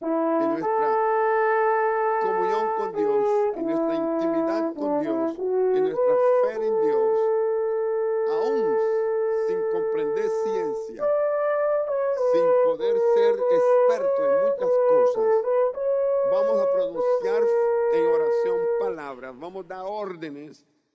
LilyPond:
\new Staff \with { instrumentName = "horn" } { \time 4/4 \tempo 4 = 101 e'4 a'2.~ | a'4 gis'4 e'2 | d'8 e'8 fis'4 b'4 a'4~ | a'1~ |
a'2~ a'8 d''4. | cis''8 b'4 ais'4 b'4 cis''8~ | cis''8 b'4 a'8 b'8 cis''4.~ | cis''8 b'8 ais'2. | }